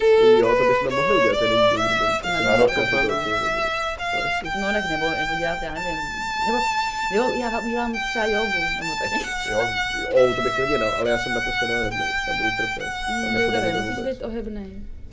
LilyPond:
\new Staff \with { instrumentName = "violin" } { \time 4/4 \tempo 4 = 136 a'4 b'4 cis''4 d''4 | e''4 f''4 g''4 e''4~ | e''4 f''4 g''2~ | g''4 a''2.~ |
a''2 g''2 | a''4 fis''2 e''4~ | e''4 fis''2 g''4~ | g''4 fis''2. | }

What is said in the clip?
Jo, to bychom mohli udělat jeden díl, kdy budeme prostě Na ortopedu. to celou dobu. No jasně. No tak nebo, nebo dělat, já nevím, nebo, nebo já vám udělám třeba jogu, nebo tak něco. Jo, jo, to bych klidně dal, ale já jsem naprosto neohebný. Já budu trpět. Mm, yoga nemusíš vůbec. být ohebnej.